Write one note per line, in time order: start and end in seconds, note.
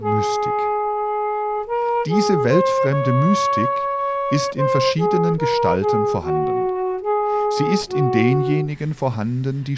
0.00 1.66 G#4
1.66 2.06 A#4
2.06 2.47 G#4
2.47 2.89 C5
2.89 4.54 C#5
4.56 4.95 C5
4.95 5.36 G#4
5.37 5.78 A#4
5.78 6.19 G#4
6.21 7.01 F#4
7.01 7.84 G#4
7.87 8.70 F#4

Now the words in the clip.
Mystik. Diese weltfremde Mystik ist in verschiedenen Gestalten vorhanden. Sie ist in denjenigen vorhanden, die